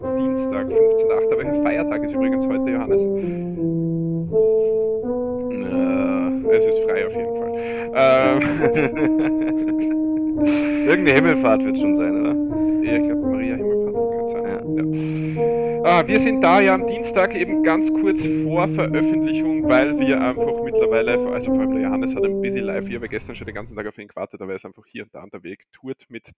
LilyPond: \new Staff \with { instrumentName = "tuba" } { \time 4/4 \tempo 4 = 84 c'4 a4 d'4 c'4 | g8 f8 e4 a4 b4 | c'4 a4 ais4. d'8 | ais8 dis'2 d'4 c'8~ |
c'8 d'4 dis'8 d'8 c'8 gis8 ais8~ | ais8 dis4 ais4 c'4 ais8~ | ais8 dis'4 dis4 dis'4 d'8 | c'8 ais8 a8 b8 c'4 g4 | }